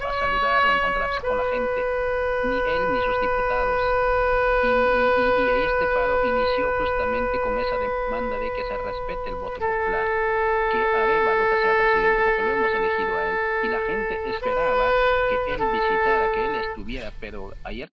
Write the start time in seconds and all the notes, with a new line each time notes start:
0.00 C#5
1.22 B4
9.59 A4
14.41 B4
15.58 A4